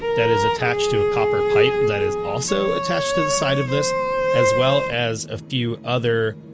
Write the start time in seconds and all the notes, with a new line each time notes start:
0.00 A#4
0.59 G#4
2.47 C#5
3.68 C5